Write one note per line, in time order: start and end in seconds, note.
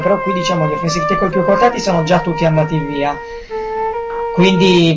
0.00 0.86 C5
0.86 1.29 D5
1.32 1.70 C5
1.70 3.44 A#4
3.49 3.92 A4
3.92 4.78 A#4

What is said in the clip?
però qui diciamo gli offensive tackle più quotati sono già tutti andati via. Quindi